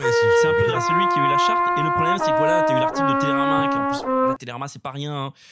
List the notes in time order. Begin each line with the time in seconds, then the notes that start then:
0.02 A#4
0.74 F4
2.19 D#4
2.92 C#4
4.03 C4